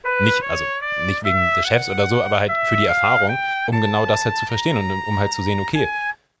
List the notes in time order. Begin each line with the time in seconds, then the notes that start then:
0.04 B4
0.41 C#5
0.81 D5
1.24 E5
1.64 F#5
2.47 E5
2.87 F5
3.28 G5
3.71 A5
4.49 A#5
5.73 G#5